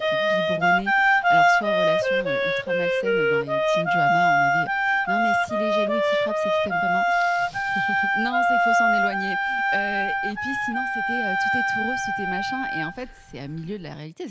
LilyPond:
\new Staff \with { instrumentName = "clarinet" } { \time 4/4 \tempo 4 = 148 dis''4. f''8 g''4 f''4 | dis''4 c''8 cis''4 c''4 ais'8~ | ais'8 dis''4 f''2 g''8~ | g''8 f''4 dis''4 d''4 dis''8~ |
dis''8 f''2 g''4.~ | g''8 f''2 g''4.~ | g''4. gis''4 g''4.~ | g''1 | }